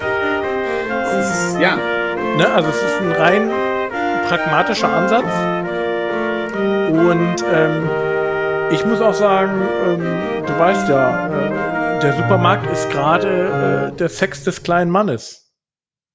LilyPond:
<<
  \new Staff \with { instrumentName = "clarinet" } { \time 4/4 \tempo 4 = 138 dis''2 f''4. dis''8 | d''4 c''4 d''2 | dis''4 f''4 g''4 f''4 | dis''4 d''2 dis''4 |
f''8 dis''8 d''4 dis''2~ | dis''2 d''4 dis''4 | f''2 dis''8 f''4.~ | f''4 dis''4 c''4 f''4 | }
  \new Staff \with { instrumentName = "trumpet" } { \time 4/4 ais'4 c''2 ais'8 a'8 | ais'4 c''4 ais'4 d''4 | c''4 ais'2 c''4 | a'4 ais'2. |
c''4 ais'2.~ | ais'2. g'4 | c''4 f'4 ais'8 c''8 ais'4~ | ais'8 gis'8 g'4 gis'2 | }
  \new Staff \with { instrumentName = "horn" } { \time 4/4 g'2 c'4 f'4~ | f'2~ f'8 d'8 g'4~ | g'4 f'4 dis'8 d'8 c'4 | f'2. g'4 |
f'2 g'2~ | g'2 f'4 dis'4~ | dis'4 d'4 dis'2 | d'4 dis'2 cis'4 | }
  \new Staff \with { instrumentName = "double bass" } { \time 4/4 dis'8 d'8 c'8 ais8 a8 g8 f4 | ais4 a4 ais4 b4 | c'4 d'4 dis'4 a4 | f4 ais4 a4 g4 |
a4 ais4 dis2~ | dis2 ais4 c'8 ais8 | gis8 g8 gis8 f8 g8 gis8 ais4 | ais,4 dis4 gis4 cis4 | }
>>